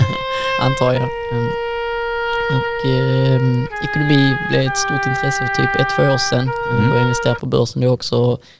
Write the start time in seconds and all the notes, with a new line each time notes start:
0.00 C5
0.94 A#4
3.70 G#4
4.64 G4
6.46 A#4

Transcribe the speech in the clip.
antar jag. Mm. Och eh, ekonomi blev ett stort intresse för typ ett, två år sedan. Eh, Mm. Började investera på börsen då också.